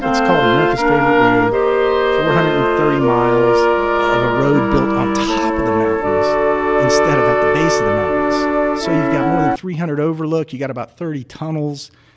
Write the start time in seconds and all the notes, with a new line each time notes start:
0.00 A3 C4 C5 F5
0.39 F4
0.75 A#3 D4 A#4
1.50 G4 C5 D#5
2.24 A3 F4
2.98 A#3 A#4 D5
3.77 G#3
4.50 G3 E4
5.26 A3 A4 C#5
5.98 D3 F#4 D5
8.08 D4
8.80 C#4 E4 E5
9.19 F#5